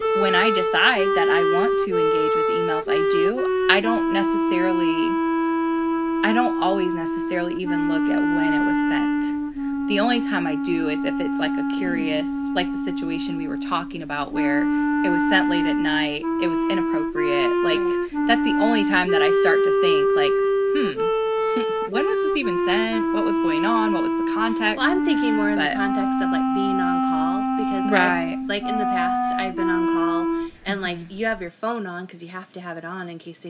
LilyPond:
\new Staff \with { instrumentName = "clarinet" } { \time 4/4 \tempo 4 = 63 a'4 g'4 a'4 g'8 fis'8 | e'1 | d'2 cis'2~ | cis'2. d'4~ |
d'4 e'4 f'4 d'4 | g'2 a'4 g'8 f'8 | e'2 d'4 c'4~ | c'2 b4 e'4 | }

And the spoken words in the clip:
when I decide that I want to engage with emails, I do. I don't necessarily I don't always necessarily even look at when it was sent. The only time I do is if it's like a curious, like the situation we were talking about where it was sent late at night, it was inappropriate. Like Right. that's the only time that I start to think like, hmm, when was this even sent? What was going on? What was the context? Well, I'm thinking more in But- the context of like being on call because I've- Right. like in the past I've been on call and like Mm-hmm. you have your phone on because you have to have it on in case they